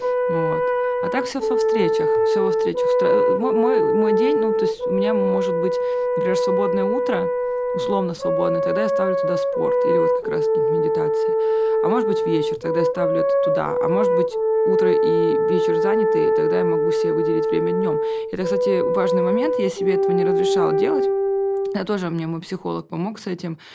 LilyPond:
\new Staff \with { instrumentName = "horn" } { \time 4/4 \tempo 4 = 88 b'2 a'2 | b'4 a'2 b'4~ | b'1 | cis''2 b'4 a'4~ |
a'2~ a'8 b'8 cis''4 | b'4 a'2.~ | a'2. b'4~ | b'4 g'2. | }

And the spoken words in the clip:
Вот. А так все во встречах, все во встречах. Мой, мой, день, ну, то есть у меня может быть, например, свободное утро, условно свободное, тогда я ставлю туда спорт или вот как раз какие-то медитации. А может быть вечер, тогда я ставлю это туда. А может быть утро и вечер заняты, тогда я могу себе выделить время днем. Это, кстати, важный момент, я себе этого не разрешала делать, я тоже, мне мой психолог помог с этим.